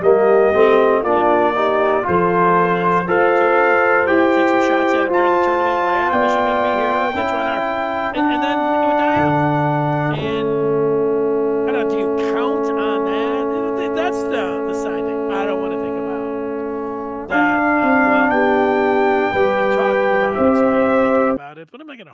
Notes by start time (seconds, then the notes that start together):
0.00 G3 A#3 G4 D#5
0.53 A3 C4
1.02 A#3 D4 F4 D5
1.55 D#4 G4
2.02 F3 F4 A4 C5
3.06 F4 A4 C5 F5
4.06 E4 G4 G5
5.08 F4 A5
6.11 B3 D5 G5
7.13 C#4 E4 A4
8.13 D4 F#5
9.15 D3
10.17 A3 C#4 E5
17.30 D4 F5
17.82 C4
18.30 B3 G4 G5
19.31 G3 G4 B4
20.34 C4 C5 E5